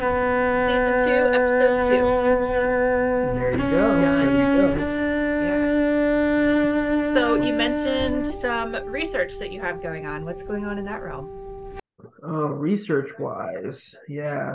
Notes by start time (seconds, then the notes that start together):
0.00 B3
3.58 C#4
4.77 D4
8.29 G4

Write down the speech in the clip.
Season two, episode two. There you go. Done. There you go. Yeah. So you mentioned some research that you have going on. What's going on in that realm? Oh, research wise, yeah.